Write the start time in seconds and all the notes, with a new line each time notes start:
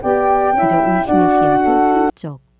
0.00 B3 G4 D5 G5
0.53 C#4 E4 E5
1.05 D4 F#4 D5 F#5
1.60 A4